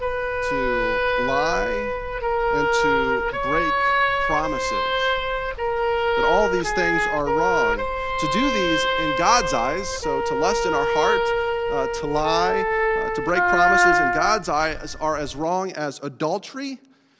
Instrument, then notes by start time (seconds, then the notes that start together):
oboe
0.00 B4
2.21 A#4
3.32 C#5
4.42 C5
5.58 A#4
6.64 G#4
7.26 A#4
7.77 C5
10.02 A#4
12.22 A4
13.32 F4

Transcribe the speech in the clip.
to lie, and to break promises. That all these things are wrong. To do these in God's eyes, so to lust in our heart, uh, to lie, uh, to break promises in God's eyes are as wrong as adultery,